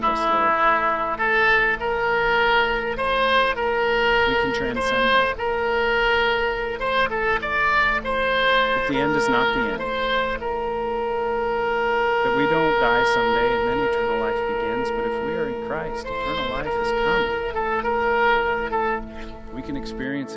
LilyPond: \new Staff \with { instrumentName = "oboe" } { \time 4/4 \tempo 4 = 101 e'2 a'4 ais'4~ | ais'4 c''4 ais'2 | c''4 ais'2~ ais'8 c''8 | a'8 d''4 c''4. ais'4~ |
ais'8 c''4 ais'2~ ais'8~ | ais'1~ | ais'2. c''4 | ais'4. a'8 ais'4. a'8 | }